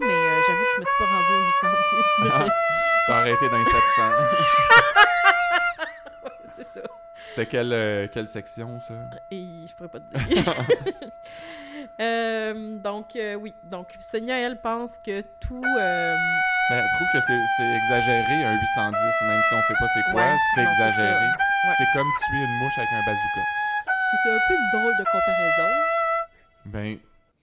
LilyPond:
\new Staff \with { instrumentName = "trumpet" } { \time 4/4 \tempo 4 = 73 b'4 cis''4 d''4 e''4 | cis''4 d''4 f''4 e''4~ | e''1~ | e''1~ |
e''2. fis''4~ | fis''4 g''2 e''4 | fis''8 a''8 g''8 fis''8 g''8. b''16 gis''4~ | gis''4 fis''4. e''4. | }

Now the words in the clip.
Mais euh, j'avoue que je me suis pas rendue au 810. Mais j'ai- T'as arrêté dans les 700. C'était quelle, euh, quelle section, ça? Et je pourrais pas te dire. Euh, donc, euh, oui. Donc, Sonia, elle pense que tout. Ben, elle trouve que c'est exagéré, un 810, même si on sait pas c'est quoi, Ouais, c'est exagéré. Ouais. C'est comme tuer une mouche avec un bazooka. qui était un peu une drôle de comparaison. Ben,